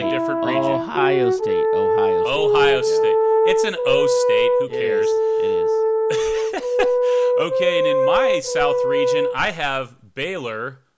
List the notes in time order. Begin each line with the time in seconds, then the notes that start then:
0.00 E4
0.95 F#4
1.38 A4
2.33 G#4
2.78 A4
3.75 B4
4.69 A4
6.60 B4
7.48 C5
8.44 B4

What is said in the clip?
in a different region. Ohio State. Ohio State. Ohio State. It's an O state. Who It cares? is. It is. Okay, and in my South region, I have Baylor,